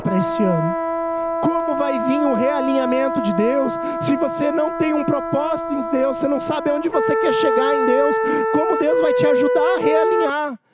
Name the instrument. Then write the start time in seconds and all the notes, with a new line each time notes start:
trombone
0.00 E4
6.92 A4
8.86 B4
9.80 A4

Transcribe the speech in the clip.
para esse ano? Como vai vir o realinhamento de Deus? Se você não tem um propósito em Deus, você não sabe aonde você quer chegar em Deus, como Deus vai te ajudar a realinhar?